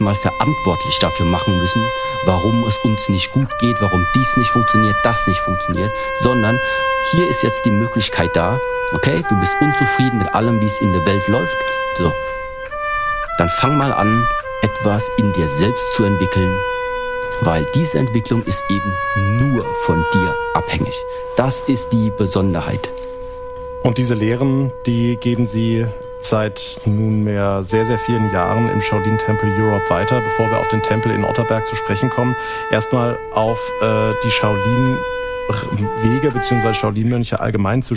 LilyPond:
\new Staff \with { instrumentName = "oboe" } { \time 4/4 \tempo 4 = 52 c''2. d''4~ | d''4 c''2 b'4 | g'4 c''2 d''8 e''8 | d''8 c''8 b'2. |
cis''4 ais'4 b'2~ | b'1 | a'1~ | a'4 b'2 a'8 g'8 | }